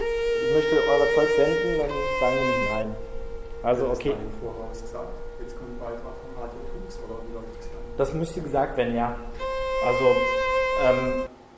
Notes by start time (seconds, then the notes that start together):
0.00 A#4
1.89 C5
2.82 A#4
9.39 C5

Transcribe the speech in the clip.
ich möchte euer Zeug senden, dann sagen wir nicht nein. Also okay. Das voraus gesagt. Jetzt kommt ein Beitrag von Radio Tux oder wie läuft das dann? Das müsste gesagt werden, ja. Also ähm,